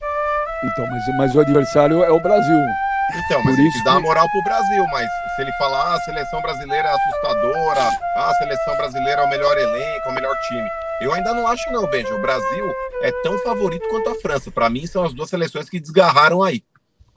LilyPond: \new Staff \with { instrumentName = "flute" } { \time 4/4 \tempo 4 = 135 d''4 e''4 fis''4 e''4~ | e''4 f''4 g''4 a''4~ | a''4 gis''4 g''4 f''4~ | f''2. g''4 |
d''4 g''4 f''4 e''4 | f''4 d''4 e''2~ | e''4 f''4 e''8 d''8 c''4~ | c''4 b'2 a'4 | }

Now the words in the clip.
Então, mas, mas o adversário é o Brasil. Então, mas Por ele quis que... dar moral pro Brasil, mas se ele falar ah, a seleção brasileira é assustadora, ah, a seleção brasileira é o melhor elenco, é o melhor time. Eu ainda não acho, não, Benja. O Brasil é tão favorito quanto a França. Para mim, são as duas seleções que desgarraram aí.